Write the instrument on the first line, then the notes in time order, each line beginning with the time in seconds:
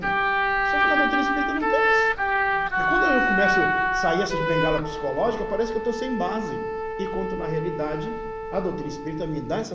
oboe
0.01 G4
1.60 A4
2.17 G4
2.70 F#4
4.29 B4
4.82 A4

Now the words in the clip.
mesmo. Só que na doutrina espírita não tem isso. E quando eu começo a sair essas bengalas psicológicas, parece que eu estou sem base. E quanto na realidade, a doutrina espírita me dá essa